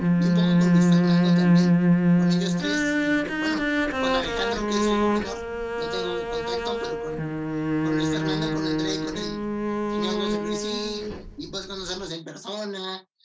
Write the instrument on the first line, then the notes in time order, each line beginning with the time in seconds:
cello
0.00 F3
2.61 D4
3.28 D#4
3.57 D4
3.91 C4
4.24 A#3
4.57 G#3
5.23 A#3
7.17 D#3
9.14 G#3